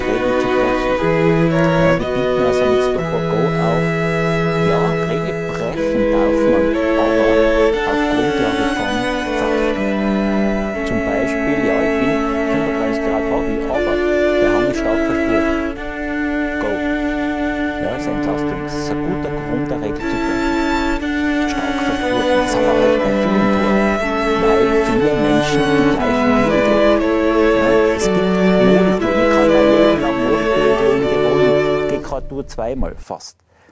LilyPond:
<<
  \new Staff \with { instrumentName = "violin" } { \time 4/4 \tempo 4 = 60 b'4. cis''8 dis''4 e''4~ | e''4.~ e''16 b'4 cis''4 fis''16~ | fis''4.~ fis''16 e''2~ e''16~ | e''4.~ e''16 d''4 e''4 fis''16~ |
fis''1 | a''4 fis''2 e''4~ | e''4 fis''4 e''8 d''8 cis''4 | d''4 e''8 d''8 cis''4 d''4 | }
  \new Staff \with { instrumentName = "violin" } { \time 4/4 fis'4 gis'8 ais'8 b'2~ | b'2~ b'8. a'4~ a'16~ | a'8. b'2 a'4~ a'16~ | a'1~ |
a'1~ | a'2 b'2 | a'2 b'4 a'4~ | a'4 b'4 a'2 | }
  \new Staff \with { instrumentName = "viola" } { \time 4/4 dis'4 e'4 fis'4 gis'4~ | gis'4.~ gis'16 e'2 d'16~ | d'2~ d'8. cis'4~ cis'16~ | cis'4.~ cis'16 f'4 e'4 d'16~ |
d'1 | e'4 d'2. | cis'4 d'8 cis'8 b8 e'4. | fis'4 e'4. fis'16 g'16 fis'4 | }
  \new Staff \with { instrumentName = "cello" } { \time 4/4 b4 e4 b4 e4~ | e4.~ e16 gis4 a4 d'16~ | d'16 cis'8 b8 a8 g4 a4~ a16~ | a4.~ a16 d'4 cis'4 d'16~ |
d'2 d2 | cis'4 d'8 cis'8 b8 a8 g4 | a4 d4 gis4 a4 | fis4 gis4 a4 d4 | }
>>